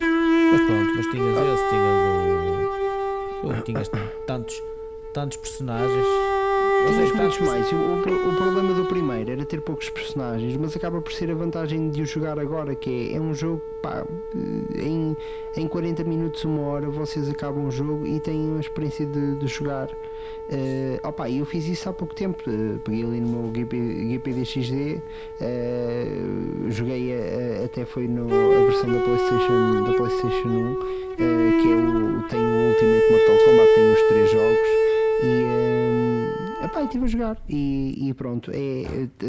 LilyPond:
\new Staff \with { instrumentName = "violin" } { \time 4/4 \tempo 4 = 52 e'4 g'2 a'4~ | a'4 g'2 fis'4 | a'1~ | a'1~ |
a'1~ | a'1~ | a'8 g'8 fis'2 e'4 | a'1 | }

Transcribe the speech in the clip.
Mas pronto, mas tinhas Ah. esse, tinhas o. Tinhas tantos, tantos personagens. Ou Tinhas seja, muitos tantos mais. O, o, o problema do primeiro era ter poucos personagens, mas acaba por ser a vantagem de o jogar agora, que é, é um jogo, pá, em, em 40 minutos, uma hora, vocês acabam o jogo e têm a experiência de, de jogar. Eh, opa, eu fiz isso há pouco tempo. eh, peguei ali no meu GP, GPDXD, eh, joguei a- a- até foi no, a versão da PlayStation, da PlayStation 1, eh, que é o, tem o Ultimate Mortal Kombat, tem os três jogos e um, epá, estive a jogar e, e pronto, é,